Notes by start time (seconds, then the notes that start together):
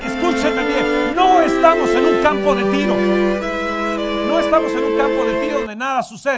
0.00 A3 C4 A4 F5
0.55 B3 D4
1.14 C4 E4 G4 E5
1.70 F4 A4
2.27 G3 G4 B4 D5
2.82 F4
3.39 G#3 E4 E5
3.97 D5
4.54 A3 A4 C5